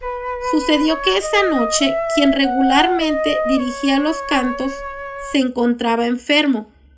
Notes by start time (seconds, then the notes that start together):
0.01 B4
0.87 C#5
1.20 D#5
1.79 E5
2.41 F#5
2.99 D#5
3.57 C#5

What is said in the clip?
Sucedió que esa noche quien regularmente dirigía los cantos se encontraba enfermo